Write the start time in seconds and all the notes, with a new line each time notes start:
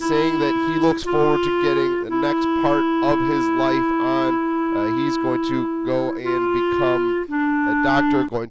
0.00 E4
1.03 F4
2.06 E4
6.22 F4
7.27 D4